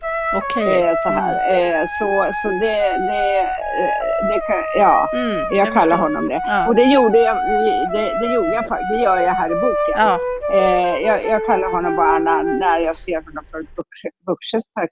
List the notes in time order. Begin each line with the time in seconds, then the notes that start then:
0.01 E5
0.40 C#5
0.59 D#5
0.80 E5
1.20 F#5
1.61 G#5
2.77 F#5
3.60 G#5
4.00 E5
4.40 D#5
5.49 C#5
6.31 F#5
6.73 G#5
7.10 F#5
7.88 E5
8.72 F#5
9.48 D5
10.00 B4
10.40 D5
10.81 C5
11.01 B4
11.22 A4
11.81 G4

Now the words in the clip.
Okej. Eh, så här. Mm. Eh, så, så det, det, det kan, ja, mm, jag, jag kallar honom det. Ja. Och det gjorde jag, det, det gjorde jag faktiskt, det gör jag här i boken. Ja. Jag, jag, kallar honom Boana när jag ser honom från ett vuxet